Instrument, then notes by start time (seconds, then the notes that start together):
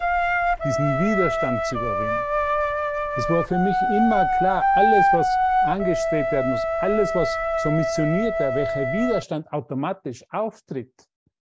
flute
0.00 F5
0.59 E5
1.73 D5
3.49 F#5
4.60 G5
5.16 F#5
5.77 E5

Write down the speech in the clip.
Diesen Widerstand zu überwinden. Das war für mich immer klar, alles, was angestrebt werden muss, alles, was so missioniert wird, welcher Widerstand automatisch auftritt,